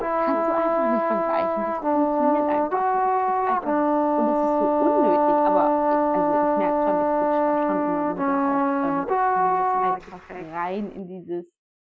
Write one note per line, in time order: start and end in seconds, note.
0.00 1.81 E4
1.81 2.70 D4
2.70 3.61 F#4
3.62 8.16 D4
8.16 9.07 C#4
9.09 10.00 F#4